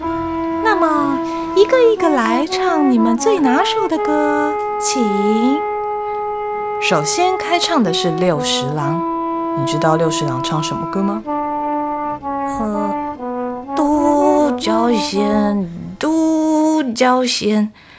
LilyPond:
\new Staff \with { instrumentName = "saxophone" } { \time 4/4 \tempo 4 = 123 e'1 | fis'8 e'8 fis'4 e'8 cis'8 a'4 | gis'1~ | gis'1 |
fis'4 b4 e'2~ | e'2. d'4~ | d'4 cis'4 d'4 b4 | cis'8 e'8 fis'8 b8 e'8 d'8 cis'4 | }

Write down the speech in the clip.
那么，一个一个来唱你们最拿手的歌，请。首先开唱的是六十郎，你知道六十郎唱什么歌吗？呃，独角仙，独角仙，